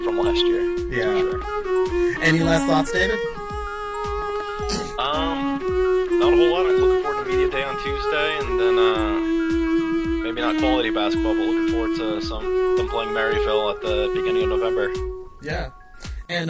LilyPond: \new Staff \with { instrumentName = "viola" } { \time 4/4 \tempo 4 = 126 f'2 fis'4 gis'8 fis'8 | f'8 dis'8 cis'4 ais'4 gis'4~ | gis'2~ gis'8. cis'4 fis'16~ | fis'8. f'4 fis'4 gis'8 fis'8 gis'16~ |
gis'4.~ gis'16 fis'4 e'4~ e'16~ | e'4.~ e'16 dis'4 e'4~ e'16~ | e'2 fis'4 gis'4~ | gis'4 fis'2. | }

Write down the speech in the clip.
from last year. for Yeah. sure. Any last thoughts, David? Um, not a whole lot. I'm looking forward to media day on Tuesday, and then uh, maybe not quality basketball, but looking forward to some them playing Maryville at the beginning of November. Yeah. And